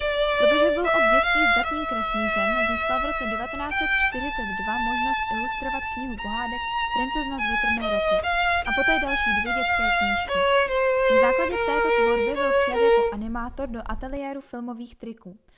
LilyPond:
\new Staff \with { instrumentName = "violin" } { \time 4/4 \tempo 4 = 146 d''2 e''4 f''4 | e''1~ | e''4 g''4 a''2~ | a''2. ais''4~ |
ais''2 gis''4 dis''4 | f''4 g''4 gis''4 f''4~ | f''4 cis''4 c''2 | ais'2 cis''4 ais'4 | }